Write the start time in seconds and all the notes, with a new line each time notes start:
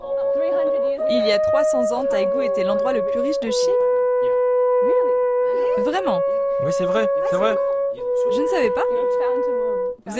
0.00 C#5
0.97 D#5
1.95 C#5
3.45 B4
5.95 C#5
7.97 B4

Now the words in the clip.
Il y a 300 ans, Taïgou était l'endroit le plus riche de Chine Vraiment Oui, c'est vrai, c'est vrai. Je ne savais pas. Vous